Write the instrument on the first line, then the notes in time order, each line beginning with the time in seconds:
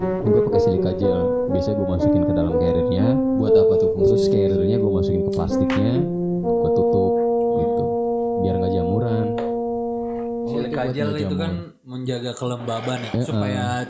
tuba
0.00 F#3
0.24 G#3
0.52 A#3
0.76 F#3
1.01 B3
1.49 C#4
1.99 D4
2.49 B3
2.97 C4
3.46 A3
3.98 G3
5.49 C4
5.93 F3
6.43 A#3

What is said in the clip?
Gue pakai silika gel. Biasanya gue masukin ke dalam carriernya. Buat apa tuh? Terus carriernya gue masukin ke plastiknya. Gue tutup gitu. Biar nggak jamuran. Silika gel itu kan menjaga kelembaban ya, supaya